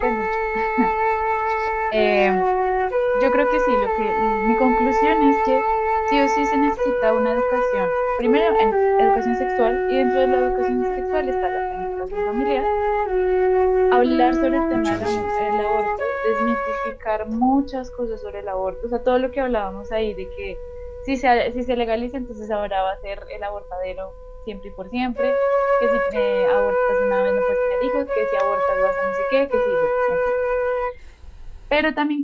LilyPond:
\new Staff \with { instrumentName = "flute" } { \time 4/4 \tempo 4 = 62 a'2 fis'4 b'4 | a'2. b'4~ | b'8 a'8 g'8 fis'2~ fis'8~ | fis'8 gis'4 fis'4 e'4 gis'8~ |
gis'8 cis''4 b'2~ b'8~ | b'1~ | b'2 cis''4 b'4~ | b'4 cis''4. b'4. | }